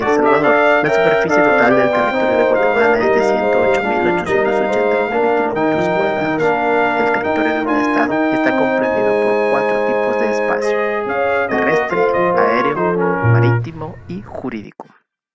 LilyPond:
<<
  \new Staff \with { instrumentName = "trumpet" } { \time 4/4 \tempo 4 = 141 d''8 e''8 f''4 g''4 f''4 | g''2 f''4 dis''8 f''8~ | f''2 dis''8 f''4.~ | f''4 g''2 f''4~ |
f''4 g''4 gis''4 g''4~ | g''8. gis''2.~ gis''16~ | gis''4 dis''4 f''4 dis''4 | f''8 dis''8 cis''4 c''8 ais'4. | }
  \new Staff \with { instrumentName = "horn" } { \time 4/4 a'4 d''4 e''4 d''4~ | d''4 c''4. ais'4. | c''4 f'4 ais'4 c''4 | ais'1~ |
ais'1 | c''1~ | c''2 cis''4 a'8 ais'8 | c''4. ais'8 a'4 f'4 | }
  \new Staff \with { instrumentName = "trombone" } { \time 4/4 fis'8 g'8 a'4 ais'4 a'4 | g'8 f'8 dis'4. d'8 dis'4~ | dis'4 d'4 dis'2 | d'4 dis'2 d'4~ |
d'4 dis'4 f'4 dis'4~ | dis'1~ | dis'4 gis'2 fis'4 | f'2 dis'8 cis'4. | }
  \new Staff \with { instrumentName = "tuba" } { \time 4/4 d'2 cis'4 d'8 c'8 | b4 c'8 ais8 gis8 ais8 g4 | gis8 g8 gis8 f8 g4 gis4 | ais4 dis8 f8 g8 dis8 ais4~ |
ais4 dis'4 d'4 dis'4 | c'4 gis2.~ | gis2 cis'4 c'8 ais8 | a8 f8 ais4 f4 ais,4 | }
>>